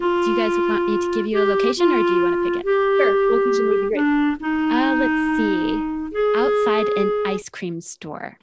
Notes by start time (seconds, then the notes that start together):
0.00 F4
1.31 G4
1.76 F4
2.63 G4
3.93 D4
4.40 D#4
6.11 G#4